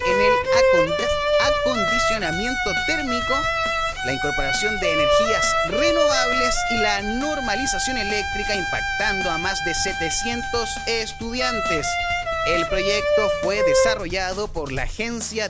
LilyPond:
\new Staff \with { instrumentName = "violin" } { \time 4/4 \tempo 4 = 137 b'4 c''4 d''2 | e''4 fis''2 e''4~ | e''4 fis''2 d''4 | e''4 d''4 e''4 f''4 |
g''1~ | g''1~ | g''2 e''4 f''4 | e''4 d''2 c''4 | }